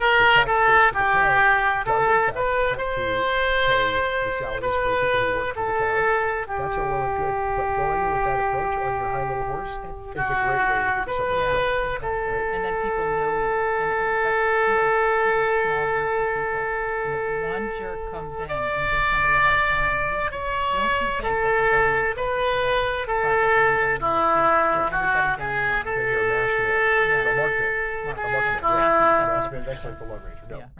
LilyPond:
\new Staff \with { instrumentName = "oboe" } { \time 4/4 \tempo 4 = 65 ais'8 a'8 g'4 a'8 b'8 c''4~ | c''4 b'4 a'4 g'4~ | g'2. fis'4 | b'4 a'2.~ |
a'1 | d''2 cis''4 a'4 | b'4 a'4 e'4 fis'8 gis'8 | a'2~ a'8 gis'8 e'4 | }